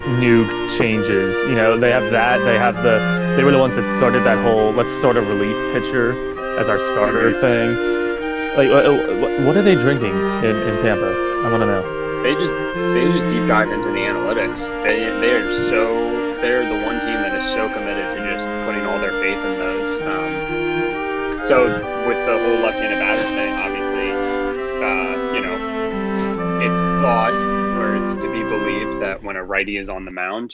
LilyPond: <<
  \new Staff \with { instrumentName = "oboe" } { \time 4/4 \tempo 4 = 66 ais'4 d''4 c''4 f''8 dis''8 | d''4 c''2 dis''4 | f''4 g''4 f''4 dis''4 | d''4 c''2 ais'4 |
f''2 g''2 | f''2 g''4. f''8 | g''2~ g''8 f''8 e''4~ | e''4 d''2 c''4 | }
  \new Staff \with { instrumentName = "clarinet" } { \time 4/4 f'4 ais'4 c''4 d''8 c''8 | b'4 g'2 c''4~ | c''8 ais'2. c''8~ | c''8 ais'4. a'4 f'4 |
ais'2. c''4~ | c''4 ais'2~ ais'8 c''8 | d''4 c''4 g'2 | a'2 g'8 f'8 e'4 | }
  \new Staff \with { instrumentName = "viola" } { \time 4/4 d'4 f'4. g'8 gis'4 | d'4 dis'2 g'4 | f'4 dis'4 f'4 g'8 f'8~ | f'4 g'4 f'8 dis'8 d'4~ |
d'8 dis'8 f'8 d'8 dis'2~ | dis'4 d'4 dis'8 f'8 g'8 gis'8 | g'8 f'8 dis'4 d'4 c'4~ | c'2 b4 g4 | }
  \new Staff \with { instrumentName = "cello" } { \time 4/4 ais,4 ais4 gis8 g8 f4 | g4 c2 c'4 | d'4 dis'4 d'4 g8 a8 | ais4 dis4 f4 ais,4 |
ais8 c'8 d'8 ais8 dis'8 d'8 c'8 ais8 | gis4 ais4 dis4 dis'4 | b4 c'4 b4 c'8 b8 | a8 g8 f4 g4 c4 | }
>>